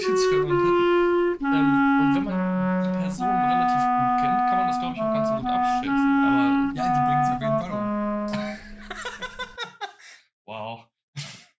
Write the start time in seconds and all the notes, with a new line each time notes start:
0.00 F#4
0.46 F4
1.40 C#4
2.25 F#3
3.18 B3
4.95 A3
5.40 B3
5.82 C#4
6.74 B3
7.39 A3
7.66 G#3